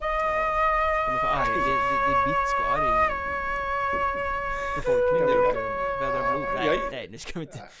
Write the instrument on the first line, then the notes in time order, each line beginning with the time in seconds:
flute
0.01 D#5
1.37 C#5
2.75 D#5
3.08 C#5
4.84 B4
5.53 C#5